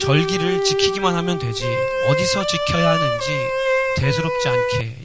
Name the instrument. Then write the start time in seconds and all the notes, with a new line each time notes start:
violin
0.00 G4
1.60 C5
2.40 D5
3.19 C5
4.01 B4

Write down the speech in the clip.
절기를 지키기만 하면 되지 어디서 지켜야 하는지 대수롭지 않게